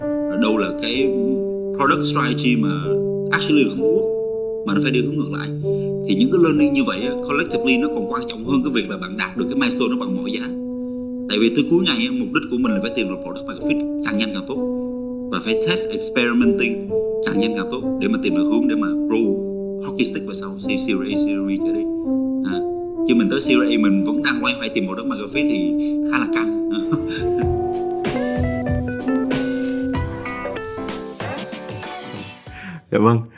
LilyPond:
\new Staff \with { instrumentName = "tuba" } { \time 4/4 \tempo 4 = 64 d'4 g4 d4 g4 | a4 d4 g4 cis'8 b8 | ais4 fis4 b2~ | b4. cis'4 d'8 cis'8 b8~ |
b8 a4 g8 a8 ais8 c'8 d'8~ | d'8 g4. c'8 d'8 e'8 c'8 | f'8 e'8 d'4 cis'4 d'4 | e'4 f'4 b4 c'4 | }